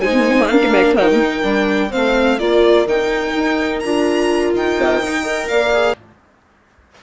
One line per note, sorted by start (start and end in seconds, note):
0.00 0.49 G#3
0.00 0.49 D#4
0.00 0.48 C5
0.00 0.47 G#5
0.47 0.96 A#3
0.47 0.97 D4
0.47 1.90 A#4
0.47 0.94 F5
0.96 1.43 D#3
0.96 1.42 D#4
0.96 1.91 G5
1.42 1.91 G3
1.42 1.89 D4
1.90 2.40 A3
1.90 2.37 C4
1.90 2.37 C5
1.90 2.39 F5
2.39 2.86 A#3
2.39 2.86 F4
2.39 5.22 A#4
2.39 2.86 D5
2.86 3.33 D#3
2.86 3.82 D#4
2.86 3.79 G5
3.35 3.83 D#4
3.79 4.53 D4
3.79 5.03 F4
3.79 4.51 A#5
4.53 5.49 D#4
4.53 5.48 G5
5.03 5.24 D#4
5.22 5.72 A#4
5.22 5.46 D#5
5.48 5.94 A#3
5.48 5.94 D5
5.48 5.94 F5
5.72 5.94 G#4